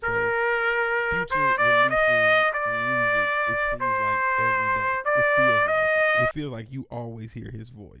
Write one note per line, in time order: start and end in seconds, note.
0.02 1.28 A#4
1.30 1.57 C5
1.57 1.89 D5
1.89 2.52 D#5
2.53 3.79 D5
3.80 5.04 C5
5.04 5.67 D5
5.67 6.30 D#5